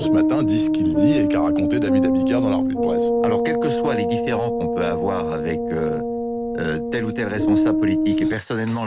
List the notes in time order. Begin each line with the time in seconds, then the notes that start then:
0.00 D#4
0.94 D4
1.85 C4
2.74 A#3
7.38 D#4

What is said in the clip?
ce matin, dit ce qu'il dit et qu'a raconté David Abicard dans la revue de presse. Alors, quels que soient les différends qu'on peut avoir avec euh, euh, tel ou tel responsable politique. Et personnellement,